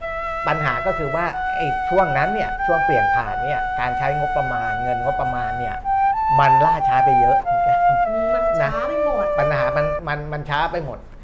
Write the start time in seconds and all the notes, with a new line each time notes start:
0.00 E5
1.30 F#5
2.57 G5
3.24 F#5
5.82 G5
6.12 A5
6.78 G5
7.44 F5
8.05 E5
8.70 D5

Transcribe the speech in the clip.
ปัญหาก็คือว่าไอ้ช่วงนั้นเนี่ยช่วงเปลี่ยนผ่านเนี่ยการใช้งบประมาณเงินงบประมาณเนี่ยมันล่าช้าไปเยอะเหมือนกันอืมมันนะช้าไปหมด ปัญหามันมันมันช้าไปหมด